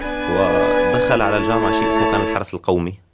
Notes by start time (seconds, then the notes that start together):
0.00 B3 D4 B4 G#5
1.18 A3 E4 C#5 A5